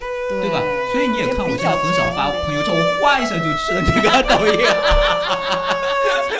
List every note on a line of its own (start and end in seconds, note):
0.00 1.57 B4
1.57 2.10 C#5
2.10 3.15 D5
3.16 4.22 E5
4.23 5.27 D5
5.27 6.32 C#5